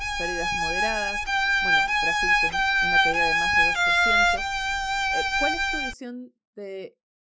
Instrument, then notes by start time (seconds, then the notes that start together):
violin
0.00 G#5
1.26 G5
1.88 G#5
2.52 G5
3.13 G#5
3.74 F5
4.37 G5